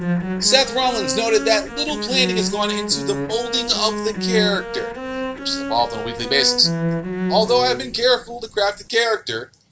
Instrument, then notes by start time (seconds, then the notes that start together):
cello
0.00 F3
0.21 F#3
0.43 G#3
0.61 A#3
0.85 C4
1.25 C#4
1.67 A#3
1.90 G#3
2.10 F#3
2.49 G#3
2.91 C#3
3.30 A#3
3.73 G#3
4.16 F#3
4.55 A#3
4.95 C4
5.38 C#4
5.80 A#3
6.21 B3
6.63 E3
7.03 F#3
7.45 B2